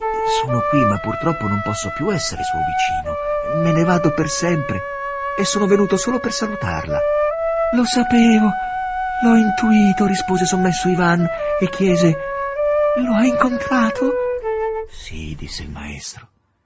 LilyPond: \new Staff \with { instrumentName = "flute" } { \time 4/4 \tempo 4 = 129 a'4 d''4 e''2~ | e''4 fis''4. d''4.~ | d''4 cis''2.~ | cis''2~ cis''8. d''4 e''16~ |
e''8. fis''2.~ fis''16~ | fis''1 | e''8 d''8 cis''8 d''8 cis''4 d''4 | e''8 d''8 cis''4 b'4 a'4 | }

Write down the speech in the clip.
Sono qui, ma purtroppo non posso più essere suo vicino. Me ne vado per sempre e sono venuto solo per salutarla. Lo sapevo, l'ho intuito, rispose sommesso Ivan e chiese Lo ha incontrato? Sì, disse il maestro.